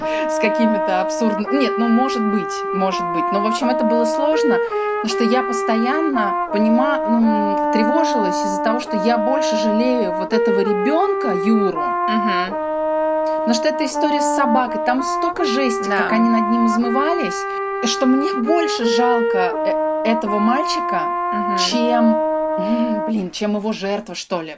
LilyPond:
\new Staff \with { instrumentName = "trombone" } { \time 4/4 \tempo 4 = 83 dis'2 g'2 | f'4 dis'4 ais'8 gis'8 g'4~ | g'8 f'8 dis'4 d'2~ | d'16 dis'2 ais'8 gis'8 g'8.~ |
g'16 f'4 dis'2 d'8.~ | d'16 dis'8 f'8 g'4 f'4 g'8.~ | g'4. gis'8 ais'4 dis'4 | f'2 dis'2 | }